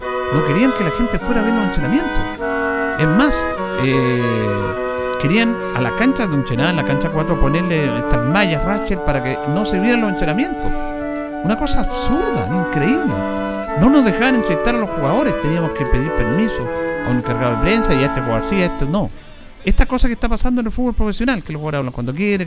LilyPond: <<
  \new Staff \with { instrumentName = "flute" } { \time 4/4 \tempo 4 = 101 dis''4 e''4 fis''2 | e''4 dis''4 cis''4 dis''4~ | dis''4 cis''2 b'4 | cis''4 d''4 e''4 fis''4~ |
fis''2~ fis''8 e''8 fis''4~ | fis''2 e''2 | d''4 e''8 d''8 cis''4 b'4~ | b'4 a'2. | }
  \new Staff \with { instrumentName = "oboe" } { \time 4/4 b'2 ais'4 b'4 | fis'4. gis'8 ais'8 cis''4 b'16 ais'16 | b'4 ais'2 b'4 | a'1~ |
a'1 | cis''4 fis'4 b'4 a'4~ | a'4 b'4. a'4. | gis'4 e'2. | }
  \new Staff \with { instrumentName = "clarinet" } { \time 4/4 fis'4 gis'4 cis'4 dis'4 | cis'4 dis'8 e'8 fis'2~ | fis'2. d'4 | e'4 d'4. cis'8 d'4~ |
d'1 | cis'4 d'2 cis'4 | fis'4 e'4. fis'16 g'16 fis'4 | e'8 d'8 cis'2. | }
  \new Staff \with { instrumentName = "bassoon" } { \time 4/4 b8 ais8 gis4 fis4 gis4 | ais4 b4 fis8 ais8 b4 | b,4 fis2 g4~ | g4 fis8 d8 a4 d4~ |
d2 d'4. cis'8 | b8 ais8 b8 a8 g4 a4 | d4 gis4 a4 d4 | e4 a,2. | }
>>